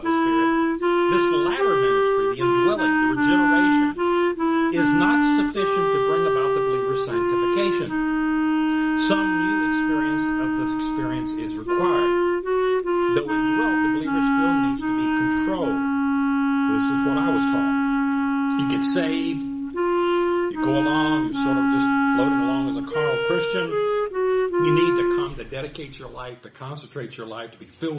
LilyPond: \new Staff \with { instrumentName = "clarinet" } { \time 4/4 \tempo 4 = 76 e'4 f'4 g'4 f'8 dis'8 | d'4 f'8 e'8 d'4 g'4~ | g'4 f'4 dis'2~ | dis'2~ dis'8. f'4 fis'16~ |
fis'16 f'8 dis'4 cis'4 dis'4 cis'16~ | cis'1~ | cis'4 f'4 dis'4 cis'4~ | cis'4 ais'4 gis'8 fis'8 f'4 | }